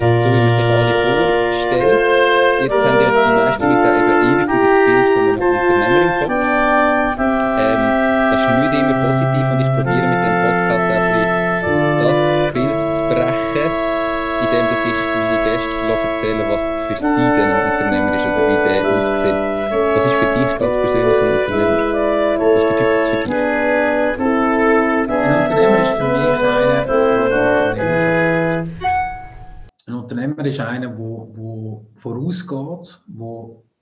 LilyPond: <<
  \new Staff \with { instrumentName = "clarinet" } { \time 4/4 \tempo 4 = 67 d''2 c''4 d''8 e''8 | f''4 ais''4 a''4 g''4 | e''2. f''4 | e''4 d''4 e''2~ |
e''2. fis''4~ | fis''4 e''2 d''4 | e''8 d''8 cis''4 b'4 a'4 | e''4. d''8 c''4 b'4 | }
  \new Staff \with { instrumentName = "oboe" } { \time 4/4 ais'2 c''4 ais'4 | a'4 g'4 c''4 d''4 | g'2. a'4~ | a'4. b'8 cis''2~ |
cis''2. a'4 | b'2 cis''4 b'4~ | b'4 a'4 gis'4 a'4 | gis'8 a'8 b'4 e'8 fis'8 gis'4 | }
  \new Staff \with { instrumentName = "horn" } { \time 4/4 f'2. ais4 | f'4 g'4 f'4 d'4 | c'1~ | c'4 f'4 e'2~ |
e'2. d'4~ | d'2 cis'4 fis'4 | e'2 d'4 e'4 | d'8 c'8 b4 c'8 d'8 e'4 | }
  \new Staff \with { instrumentName = "tuba" } { \time 4/4 ais,4 ais4 a4 g4 | d'4 e'4 f'4 b4 | c'2 c4 f4~ | f4 d4 a2~ |
a2. d'8 cis'8 | b8 a8 g4 a4 b8 a8 | gis4 a4 b4 c'4 | b8 a8 gis4 a4 e4 | }
>>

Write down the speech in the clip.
so wie man sich alle vorstellt. Jetzt haben ja die meisten Leute auch eben irgendein Bild von einem Unternehmer im Kopf. Ähm, das ist nicht immer positiv und ich probiere mit dem Podcast auch ein bisschen das Bild zu brechen, indem dass ich meine Gäste erzähle, was für sie denn ein Unternehmer ist oder wie der aussieht. Was ist für dich ganz persönlich ein Unternehmer? Was bedeutet es für dich? Ein Unternehmer ist für mich einer, der am Unternehmen arbeitet. Ein Unternehmer ist einer, der, der vorausgeht, wo,